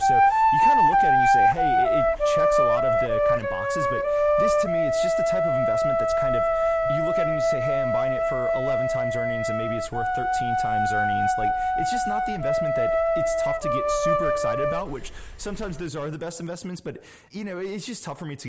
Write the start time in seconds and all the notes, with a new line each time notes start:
0.00 G5
0.30 A5
0.91 G5
1.55 F#5
1.84 E5
2.18 D5
2.76 E5
3.08 D5
3.42 C#5
4.02 D5
4.64 E5
9.91 F#5
12.38 E5
13.61 D5